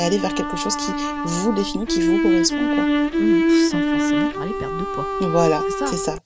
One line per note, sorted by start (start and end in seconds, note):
0.00 1.84 D4
1.87 2.49 E4
2.49 3.10 D4
3.13 3.70 E4
3.70 4.32 D4
4.33 6.16 G4